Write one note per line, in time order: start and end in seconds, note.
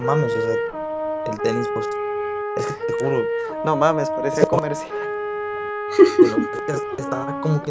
0.00 0.70 A#4
0.72 1.38 D#4
1.38 2.77 G#4
2.79 3.49 A#4
3.49 4.88 D#4
4.89 6.97 G#4
6.97 7.67 C#4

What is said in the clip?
mames, o sea, el tenis, pues, es que te juro, No mames, parecía comercial. estaba como que